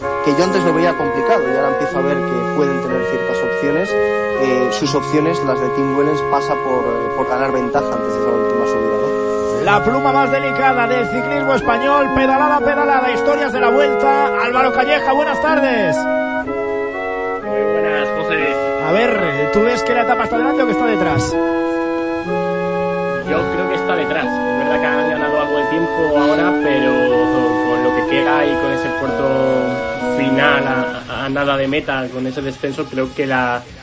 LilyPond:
<<
  \new Staff \with { instrumentName = "trumpet" } { \time 4/4 \tempo 4 = 62 cis''2. dis''4~ | dis''4 cis''2. | dis''2 f''2 | gis''4 fis''4 f''4 fis''8 ais''8 |
gis''8 fis''8 e''4 dis''4 e''4~ | e''4 fis''4 gis''2 | fis''4 gis''4 a''4 fis''8 gis''8 | a''4 gis''4 fis''2 | }
  \new Staff \with { instrumentName = "horn" } { \time 4/4 gis'4 ais'8 c''8 cis''2 | c''4 gis'2.~ | gis'1~ | gis'4 ais'4 b'4 cis''4 |
dis''4 gis'8 ais'8 c''4 cis''4~ | cis''4 b'2 cis''4 | a'4 b'4 a'2 | b'2 cis''4 b'4 | }
  \new Staff \with { instrumentName = "trombone" } { \time 4/4 f'4. fis'8 gis'4 ais'4 | gis'8 fis'8 f'2. | c'2 cis'4. dis'8 | f'4 cis'4 gis'4 fis'8 e'8 |
dis'4 e'8 fis'8 gis'2 | a'4 fis'4 e'4 gis'4 | cis'4 d'4 e'4 d'8 e'8 | fis'4 e'2 dis'4 | }
  \new Staff \with { instrumentName = "tuba" } { \time 4/4 cis'8 c'8 ais4 f4 fis4 | gis4 cis2 cis'4 | gis2 cis2 | cis'8 c'8 ais4 gis4 ais4 |
c'4 cis'4 gis4 cis'4~ | cis'4 dis'4 e'4 f4 | fis4 b4 cis'4 d'4 | dis'4 e'4 ais4 b4 | }
>>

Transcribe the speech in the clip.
que yo antes lo veía complicado y ahora empiezo a ver que pueden tener ciertas opciones, sus opciones, las de Tim Wellens, pasa por, por ganar ventaja antes de esa última subida, ¿no? La pluma más delicada del ciclismo español, pedalada, pedalada, historias de la vuelta. Álvaro Calleja, buenas tardes. Muy buenas, José. A ver, ¿tú ves que la etapa está delante o que está detrás? Yo creo que está detrás. Es verdad que han ganado algo de tiempo ahora, pero con lo que queda y con ese puerto final a, nada de meta, con ese descenso, creo que la